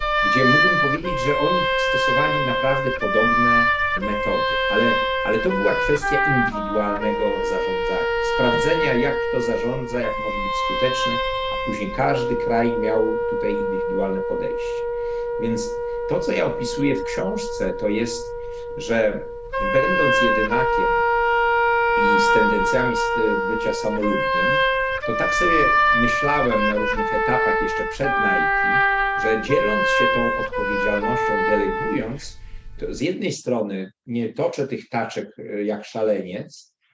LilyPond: \new Staff \with { instrumentName = "oboe" } { \time 4/4 \tempo 4 = 60 d''4 c''2 d''4 | c''4. b'8 g'8 dis'8 ais'4~ | ais'2 c''2 | ais'1~ |
ais'2.~ ais'8 c''8~ | c''8 ais'2.~ ais'8 | c''4 d''4. c''16 b'16 a'4 | g'4. c''4 b'8 a'4 | }